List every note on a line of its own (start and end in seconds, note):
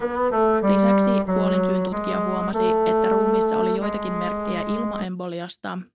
0.00 0.31 B3
0.31 0.61 A3
0.61 1.24 G3
1.26 1.89 F#3
1.91 2.52 G#3
2.52 3.79 A3
3.80 5.05 G#3